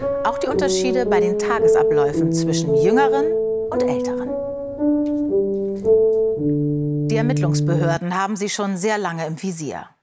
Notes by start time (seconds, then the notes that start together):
0.00 C#4
0.54 F#3
1.04 G#3
1.58 A3
2.13 E3
2.65 A3
3.73 B3
4.26 C#4
4.78 D4
5.29 G3
5.84 A3
6.37 D3